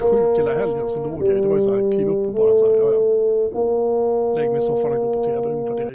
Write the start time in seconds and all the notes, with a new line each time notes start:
0.00 A#3
1.19 G3
2.33 A3
3.53 A#3